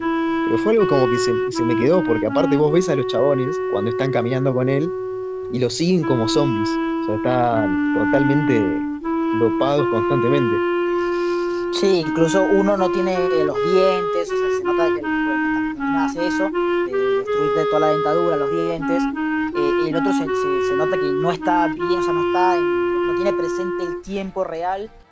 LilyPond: \new Staff \with { instrumentName = "clarinet" } { \time 4/4 \tempo 4 = 80 e'4 fis'4 e'8 dis'8 cis'8 fis'8~ | fis'1 | e'2 d'2 | e'4 f'2. |
dis'4 f'8 fis'8 gis'4 fis'8 f'8 | dis'4 cis'8 dis'8 f'8 g'8 gis'4~ | gis'4 cis'8 dis'8 f'8 cis'8 fis'4~ | fis'8 dis'8 f'2. | }